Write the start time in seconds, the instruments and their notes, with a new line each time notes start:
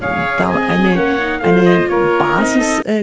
0.00 tuba C#4, viola G#4, oboe C#5, trumpet F5
0.46 tuba C4, oboe D#5, trumpet G#5
0.91 tuba A#3, viola C#4, oboe C#5, trumpet F#5
1.18 viola D#4
1.39 tuba A3, viola F4, oboe C5, trumpet F5
1.65 trumpet D#5
1.88 tuba A#3, oboe A#4, trumpet C#5
2.36 tuba C4, viola D#4, trumpet D#5
2.58 oboe A4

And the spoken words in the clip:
da eine, eine Basis äh,